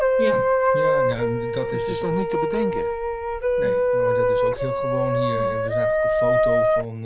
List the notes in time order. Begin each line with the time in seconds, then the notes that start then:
0.00 C5
1.17 A#4
3.41 B4
4.56 C#5
5.69 D#5